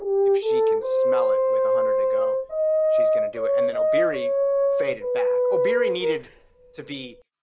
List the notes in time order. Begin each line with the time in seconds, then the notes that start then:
0.00 G4
0.41 A4
0.81 C5
2.49 D#5
3.33 C#5
3.72 D#5
4.12 C#5
5.00 B4
6.00 A#4